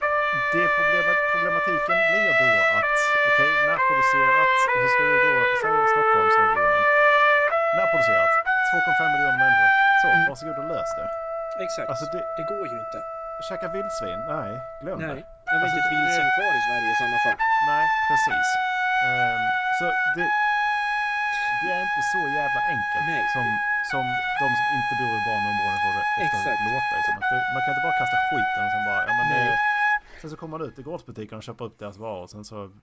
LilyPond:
\new Staff \with { instrumentName = "trumpet" } { \time 4/4 \tempo 4 = 64 d''2 e''4 d''4 | c''4 b'4 a'4 d''4 | e''4 fis''4 g''4 e''4~ | e''1~ |
e''8 fis''4 gis''4 a''4 fis''8~ | fis''4. gis''2~ gis''8~ | gis''4. fis''8 gis''2~ | gis''4 fis''2 gis''4 | }